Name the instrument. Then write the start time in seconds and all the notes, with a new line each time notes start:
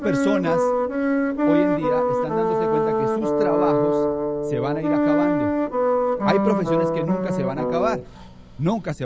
bassoon
0.00 C#4
0.42 B3
0.88 C#4
1.36 D4
1.80 B3
2.28 A3
3.19 D3
4.81 D4
5.70 B3
6.18 G3
6.63 E3
7.06 F#3
7.54 B2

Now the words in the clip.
personas hoy en día están dándose cuenta que sus trabajos se van a ir acabando. Hay profesiones que nunca se van a acabar. Nunca se